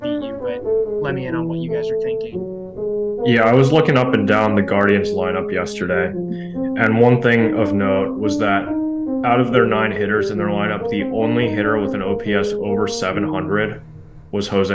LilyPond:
\new Staff \with { instrumentName = "tuba" } { \time 4/4 \tempo 4 = 142 d'8 cis'8 b8 a8 gis8 fis8 e4 | a4. fis4 gis4 ais8~ | ais8 b4 c'4 cis'4 gis8~ | gis2 g8 f4 c'8~ |
c'8 ais4 dis'8 d'8 c'4 d'8~ | d'8 dis'4 c'4 g4 gis8 | g8 f4 ais8 c'8 d'8 dis'8 d'8 | c'8 ais8 gis4 ais4 dis4 | }